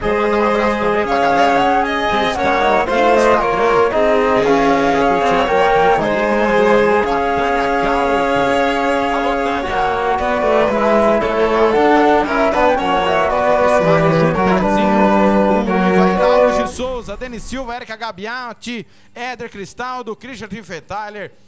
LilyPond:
<<
  \new Staff \with { instrumentName = "flute" } { \time 4/4 \tempo 4 = 115 dis''2 f''4 fis''8 gis''8~ | gis''8 fis''4 f''8 dis''8 cis''4 dis''8~ | dis''8 f''2 g''4 gis''8~ | gis''4. f''2~ f''8~ |
f''2~ f''8 fis''4 d''8~ | d''8 e''4 cis''4 fis''4 e''8 | fis''16 g''16 fis''8 e''8 d''4. cis''4 | b'2 cis''4 d''4 | }
  \new Staff \with { instrumentName = "violin" } { \time 4/4 c''2 cis''4. dis''8~ | dis''8 cis''4 c''4 ais'4 gis'8~ | gis'4. cis''2 c''8~ | c''4. cis''2~ cis''8~ |
cis''2.~ cis''8 b'8~ | b'4. a'2 ais'8 | b'8 cis''4 b'2 ais'8 | b'2 ais'4 b'4 | }
  \new Staff \with { instrumentName = "trombone" } { \time 4/4 gis'1~ | gis'8 cis'8 dis'8 f'2 dis'8~ | dis'8 cis'4 gis'4 ais'4 dis'8~ | dis'8 gis'2.~ gis'8~ |
gis'2~ gis'8 fis'4.~ | fis'8 e'2 d'4 e'8 | d'8 cis'8 fis'4. g'4 fis'16 e'16 | d'2 fis'2 | }
  \new Staff \with { instrumentName = "cello" } { \time 4/4 gis2 cis'2 | c'8 ais4 a4 ais4 c'8~ | c'8 cis'4. c'8 ais4 gis8~ | gis4. cis'2~ cis'8~ |
cis'2~ cis'8 ais4 b8 | a8 gis4 a4 d'4 cis'8 | b8 ais4 b4 e4 fis8 | g2 fis4 b4 | }
>>